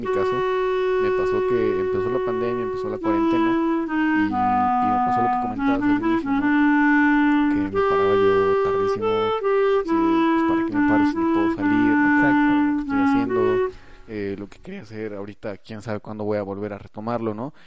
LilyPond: \new Staff \with { instrumentName = "clarinet" } { \time 4/4 \tempo 4 = 140 fis'1~ | fis'2. e'4~ | e'4 dis'4 b2~ | b4 cis'8 d'8 e'8 cis'8 d'4~ |
d'2 g'2~ | g'4 a'4 g'4 e'4~ | e'4 d'4 e'4 d'4~ | d'2 cis'4 fis'4 | }